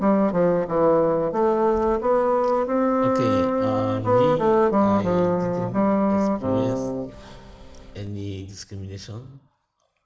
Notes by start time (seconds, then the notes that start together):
0.00 G3
0.32 F3
0.67 E3
1.32 A3
2.00 B3
2.66 C4
4.04 B3
4.38 A3
4.70 G3
5.03 F3
5.73 G3
6.39 C3